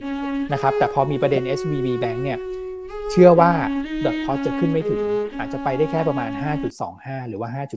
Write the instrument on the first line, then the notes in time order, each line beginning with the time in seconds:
viola
0.00 C#4
0.49 G#4
0.99 F#4
2.89 G#4
3.36 C#4
3.84 D#4
4.29 C#4
4.80 G#3
5.31 C#4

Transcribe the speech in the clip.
นะครับ แต่พอมีประเด็น SVB Bank เนี่ย เชื่อว่าดอทพอจะขึ้นไม่ถึงอาจจะไปได้แค่ประมาณ 5.25 หรือว่า